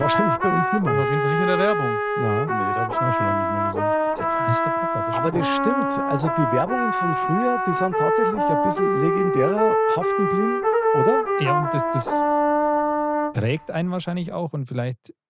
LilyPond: \new Staff \with { instrumentName = "trombone" } { \time 4/4 \tempo 4 = 144 e'4 fis'4 gis'2~ | gis'2 fis'4 e'4~ | e'4 dis'4 e'2~ | e'8. d'16 cis'2 e'4 |
fis'2. a'4 | d'4 g'2 a'4 | g'4. a'16 ais'16 a'4 g'8 f'8 | e'4 d'2. | }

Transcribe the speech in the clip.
wahrscheinlich bei uns nicht Also mehr. auf jeden Fall nicht in der Werbung. Na. Nee, da habe ich ihn auch schon lange nicht mehr gesehen. Den Meister Proper. Das Aber stimmt. das stimmt. Also die Werbungen von früher, die sind tatsächlich ein bisschen legendärer haften geblieben, oder? Ja, und das, das prägt einen wahrscheinlich auch und vielleicht